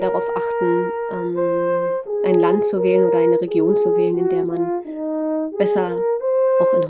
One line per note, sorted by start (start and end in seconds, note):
0.00 1.34 A#4
1.34 2.03 C5
2.06 2.75 G#4
2.76 3.45 A#4
3.47 4.13 G#4
4.13 4.47 F#4
4.49 4.83 F4
4.85 5.52 D#4
5.52 5.86 G#4
5.86 6.20 A#4
6.20 6.87 C5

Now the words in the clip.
darauf achten, ähm, ein Land zu wählen oder eine Region zu wählen, in der man besser auch in